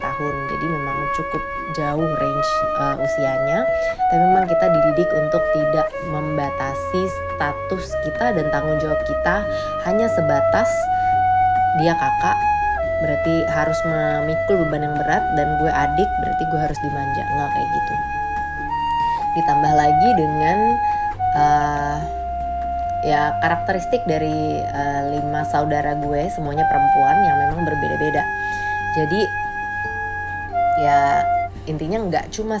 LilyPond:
\new Staff \with { instrumentName = "flute" } { \time 4/4 \tempo 4 = 61 cis''2 dis''4 e''4 | fis''8 e''8 dis''4 cis''2 | dis''2 e''4 fis''4 | gis''4 e''2 fis''4~ |
fis''4 gis''2 ais''8 gis''8 | fis''8 gis''4 fis''8 f''2~ | f''2. g''4 | gis''2. f''4 | }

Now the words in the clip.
tahun. Jadi memang cukup jauh range uh, usianya. Tapi memang kita dididik untuk tidak membatasi status kita dan tanggung jawab kita hanya sebatas dia kakak. Berarti harus memikul beban yang berat dan gue adik berarti gue harus dimanja. Nggak kayak gitu. Ditambah lagi dengan uh, ya karakteristik dari uh, lima saudara gue semuanya perempuan yang memang berbeda-beda. Jadi ya intinya nggak cuma